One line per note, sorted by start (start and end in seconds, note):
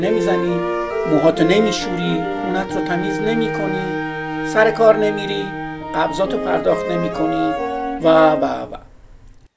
0.00 0.47 F3
0.00 0.89 F4
0.00 0.45 A4
0.00 0.47 C5
0.45 0.90 A#3
0.45 1.33 A#4
0.45 0.89 D5
0.89 1.13 A3
0.89 1.33 G4
0.89 1.31 E5
1.13 1.33 G3
1.31 1.55 A3
1.31 1.56 F4
1.31 1.79 C5
1.31 2.64 F5
1.56 1.79 F3
1.56 1.79 D#4
1.79 2.00 A#3
1.79 2.01 D4
1.79 6.23 A#4
2.00 2.21 G#3
2.00 2.20 C4
2.20 2.44 G3
2.20 2.65 D4
2.45 2.67 F3
2.68 5.79 D#3
2.68 6.69 D#4
2.68 5.79 G5
5.80 6.23 D#4
5.80 6.24 A#5
6.23 6.65 C4
6.23 6.67 G#4
6.23 7.13 D#5
6.65 7.10 G#3
6.65 7.57 G#4
6.65 7.11 C5
7.11 7.56 C#4
7.11 8.00 C#5
7.11 7.56 F5
7.56 8.01 A#3
7.56 8.01 C#4
7.56 8.00 F#5
8.00 8.47 C4
8.00 8.45 D#4
8.00 8.45 C5
8.00 8.45 D#5